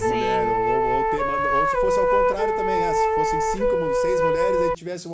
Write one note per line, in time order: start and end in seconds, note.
0.00 1.17 A4
1.17 1.74 C#5
1.74 2.33 B4
2.38 3.56 A4
3.59 4.75 B4